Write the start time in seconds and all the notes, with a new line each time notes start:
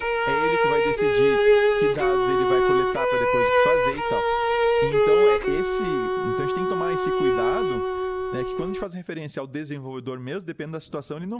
0.00 A#4
0.97 G#4
1.99 F#4
2.95 B4
3.97 A#4
4.91 G#4
5.43 F#4